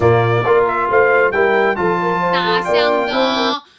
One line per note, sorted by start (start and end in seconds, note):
0.00 0.43 A#2
0.00 0.44 A#3
0.00 0.44 F4
0.00 0.65 D5
0.45 0.89 A#3
0.45 1.33 F4
0.45 0.89 A#4
0.67 0.89 E5
0.89 1.32 A3
0.89 1.34 C5
0.89 1.31 F5
1.31 1.77 G3
1.31 1.76 E4
1.31 1.79 A#4
1.31 1.76 G5
1.76 2.66 F3
1.76 3.09 F4
1.76 2.01 A4
1.76 2.64 A5
2.01 2.20 A#4
2.20 2.42 C5
2.44 2.65 A4
2.64 3.11 A#3
2.64 3.09 D5
2.64 3.53 G5
3.11 3.54 C4
3.11 3.54 E4
3.11 3.34 C5
3.36 3.54 A#4